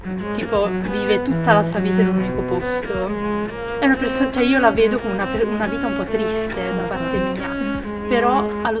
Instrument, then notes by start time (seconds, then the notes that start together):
cello
0.04 F#3
0.20 G#3
0.44 A#3
0.63 F#3
0.87 B3
1.29 E3
1.76 F#3
2.18 B2
2.60 B3
2.85 A#3
3.07 G#3
3.49 A#3
3.95 C4
4.33 C#4
4.78 G#3
4.99 A#3
5.22 C4
5.41 G#3
5.66 C#4
6.06 A3
6.52 A#3
6.93 C4
7.39 C#4
7.83 G#3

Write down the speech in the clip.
tipo vive tutta la sua vita in un unico posto, è una persona, cioè io la vedo come una, per- una vita un po' triste Sono da parte mia, Sì. però allo